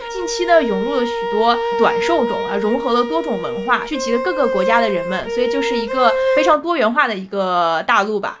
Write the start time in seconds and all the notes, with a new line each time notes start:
0.00 A#4
3.92 C5
5.24 A#4
5.87 C5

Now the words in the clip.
近期呢涌入了许多短兽种啊，融合了多种文化，聚集了各个国家的人们，所以就是一个非常多元化的一个大陆吧。